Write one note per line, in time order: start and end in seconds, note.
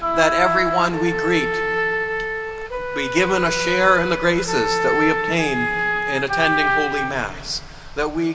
0.00 0.90 E4
0.92 2.70 A4
2.70 4.47 B4
4.47 5.36 A4
5.37 6.27 G#4
6.27 7.17 G4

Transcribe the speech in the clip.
that everyone we greet be given a share in the graces that we obtain in attending Holy Mass that we